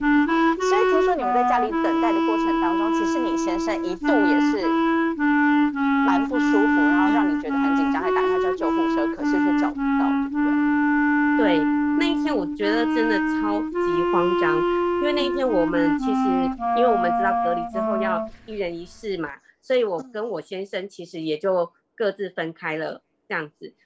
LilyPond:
\new Staff \with { instrumentName = "clarinet" } { \time 4/4 \tempo 4 = 105 d'8 e'8 fis'4 b4 e'4~ | e'2. d'4 | e'4 d'4 cis'4 d'4~ | d'4 cis'4 fis'4 e'4 |
d'4 cis'4 d'2~ | d'2 dis'2 | f'2. dis'8 d'8 | c'4 ais2 a4 | }